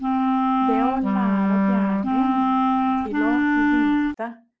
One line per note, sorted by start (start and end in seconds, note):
0.00 1.02 C4
1.02 2.03 G3
2.03 3.07 C4
3.10 4.14 D4